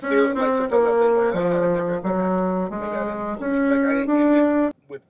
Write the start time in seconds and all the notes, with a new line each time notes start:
0.02 C#4
0.34 C4
0.70 A#3
1.33 F3
2.03 F#3
2.70 G#3
3.40 C#4
4.06 D4